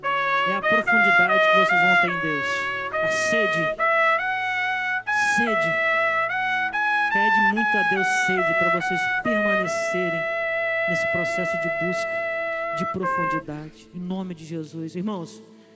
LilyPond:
\new Staff \with { instrumentName = "trumpet" } { \time 4/4 \tempo 4 = 143 cis''4. dis''8 f''4 dis''4 | f''4 cis''2 dis''4~ | dis''4 e''4 fis''2 | gis''4 e''2 fis''4 |
gis''4 a''4 gis''4 fis''4 | e''4 fis''4 dis''4 e''4~ | e''1~ | e''2. c''4 | }